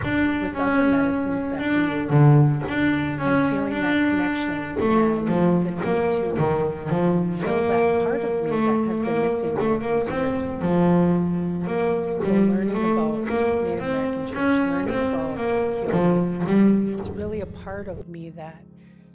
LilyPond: \new Staff \with { instrumentName = "double bass" } { \time 4/4 \tempo 4 = 113 d'4 cis'2 d'4 | d4 d'4 cis'4 d'4~ | d'4 a4 f4 ais4 | dis4 f4 ais2 |
a4 ais4 a8 ais8 c'4 | f2 ais4 g4 | a4 ais4 c'4 cis'4 | c'4 ais4 f4 g4 | }